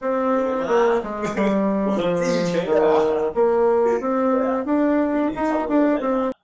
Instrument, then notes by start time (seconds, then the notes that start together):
bassoon
0.01 C4
0.67 A#3
1.03 G#3
1.35 G3
2.00 F3
2.65 D#3
3.34 A#3
4.00 C4
4.65 D4
5.35 D#4
5.68 D4
6.00 C4